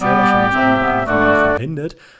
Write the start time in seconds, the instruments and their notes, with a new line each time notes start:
0.00 bassoon G3, clarinet B3, oboe G4, flute D5
0.51 bassoon C3, clarinet C4, flute E5
0.80 clarinet B3
1.03 bassoon D3, clarinet A3, oboe F#4, flute D5